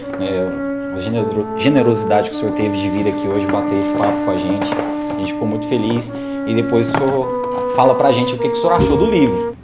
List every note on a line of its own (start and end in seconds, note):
0.00 1.15 C#4
1.15 2.29 A3
2.29 6.04 D4
6.06 7.20 C#4
7.20 8.35 B3
8.37 9.52 A#3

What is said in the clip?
né, a generosidade que o senhor teve de vir aqui hoje bater esse papo com a gente. A gente ficou muito feliz. E depois o senhor fala para a gente o que, que o senhor achou do livro.